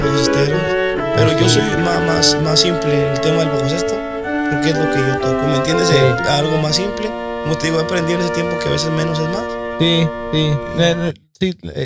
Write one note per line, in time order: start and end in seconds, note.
0.00 0.24 A3
0.00 0.46 C#4
0.00 0.49 E4
0.00 0.22 A4
0.24 0.48 G#3
0.24 0.48 B4
0.46 0.97 F#3
0.46 0.94 F#4
0.46 4.71 A4
0.46 0.97 C#5
0.97 1.46 C#3
0.97 1.67 E4
0.97 1.43 E5
1.43 1.70 D3
1.43 2.40 F#5
1.67 1.90 E3
1.67 1.79 D4
1.81 1.93 C#4
1.90 2.15 F#3
1.90 2.43 D4
2.17 2.41 D3
2.42 4.24 A3
2.42 4.23 C#4
2.42 4.22 E5
4.22 5.20 D4
4.22 4.72 D4
4.22 4.70 F#5
4.71 5.20 B3
4.71 5.68 G4
4.71 5.20 G5
5.20 5.69 C4
5.20 6.17 C4
5.20 5.67 E5
5.67 6.17 A3
5.67 6.16 C5
5.67 6.39 F5
6.16 6.65 F3
6.16 11.10 F4
6.16 6.40 A#4
6.39 6.64 A4
6.39 6.63 D#5
6.65 11.10 A#3
6.65 11.10 A#4
6.65 11.10 D5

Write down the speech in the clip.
bajos esteros. Pero yo soy más, más, más simple en el tema del bajo sexto, porque es lo que yo toco. ¿Me entiendes? Sí. Algo más simple. Como te digo, he aprendido en ese tiempo que a veces menos es más. Sí, sí. Sí. Eh, Sí,